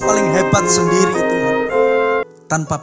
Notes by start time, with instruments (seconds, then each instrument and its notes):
0.00 tuba C4, trombone D#4, horn G4, trumpet C5
0.56 tuba F3, trombone F4, horn G#4
0.85 trumpet C#5
1.12 tuba C4, trombone D#4, horn A#4, trumpet D#5
1.69 tuba A3, trombone C4, horn C5, trumpet F5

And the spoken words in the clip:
paling hebat sendiri Tuhan. Tanpa